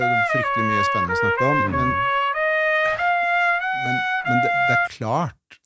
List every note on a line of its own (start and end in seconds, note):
0.00 0.28 F5
0.28 0.43 D#5
0.43 1.06 C#5
1.08 1.36 A#4
1.36 1.68 C5
1.71 2.33 C#5
2.33 2.97 D#5
2.97 3.60 F5
3.60 4.23 F#5
4.24 4.87 F5